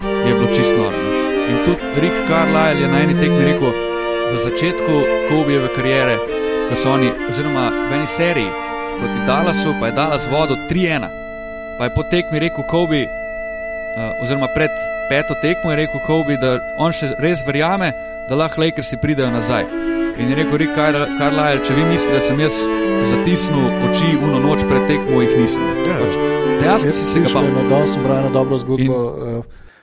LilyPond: <<
  \new Staff \with { instrumentName = "violin" } { \time 4/4 \tempo 4 = 67 d''4 dis''4 f''4. dis''8 | d''4 c''4 d''4 dis''4 | f''2 g''4 f''4 | e''1~ |
e''1~ | e''2. fis''4 | e''8 d''8 cis''4 d''4 b'4 | a'8 b'16 c''16 a'4 g'2 | }
  \new Staff \with { instrumentName = "violin" } { \time 4/4 ais'8 a'8 g'4 c''4 ais'8 a'8 | ais'4 c''4. ais'8 a'8 g'8 | f'4 ais'2 a'4~ | a'1~ |
a'1~ | a'1 | gis'4 a'2 g'4~ | g'4 fis'4 d'2 | }
  \new Staff \with { instrumentName = "viola" } { \time 4/4 g'8 f'8 dis'8 d'8 c'4 f'4~ | f'2. dis'4 | d'1 | cis'1~ |
cis'1~ | cis'4. d'8 e'8 cis'8 d'8 cis'8 | d'4 e'4 d'2 | e'4 d'8 c'8 ais2 | }
  \new Staff \with { instrumentName = "cello" } { \time 4/4 g4 c'8 ais8 a8 g8 f4 | ais4 a4 ais4 c'4 | d'4 ais4 g4 d4 | a1~ |
a1~ | a4. b8 cis'8 a8 d'8 cis'8 | b4 a8 g8 fis4 g4 | c4 d4 g2 | }
>>